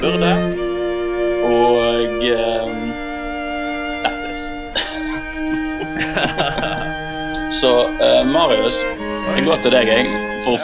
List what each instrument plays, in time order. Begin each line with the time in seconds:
0.00 cello F3, viola F4, violin A4 D#5
0.53 cello A#3, violin A#4 D5
2.64 viola D4, violin F5
4.73 cello D#4, viola D#4, violin G5
5.81 cello D#3
7.37 cello D#4
8.21 cello D4
8.43 cello C4, violin C5
8.70 cello A#3
8.96 cello G#3, violin C#5 A#5
9.25 cello G3
9.50 cello G#3, violin C5 G#5